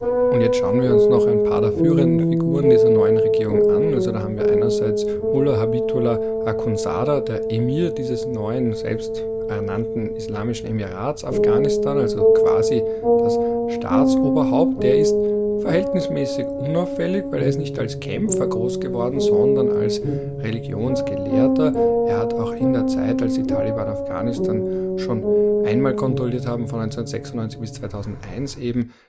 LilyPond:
\new Staff \with { instrumentName = "tuba" } { \time 4/4 \tempo 4 = 69 b4 gis4 e4 a4 | gis8 fis8 gis4 a2~ | a1~ | a4 gis4 a4 ais4 |
c'4 gis4 cis'2 | cis4 fis4 gis4 cis4 | cis'8 c'8 ais4 c'4 cis'4 | fis4 gis4 cis2 | }